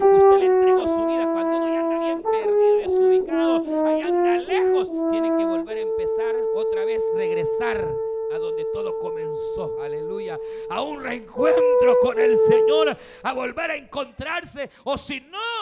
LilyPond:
\new Staff \with { instrumentName = "horn" } { \time 4/4 \tempo 4 = 148 g'4 fis'4 e'2~ | e'4. a'8 gis'4 fis'4 | e'4 dis'4 f'4 fis'4 | e'2 a'2~ |
a'1~ | a'1~ | a'1 | b'2 a'2 | }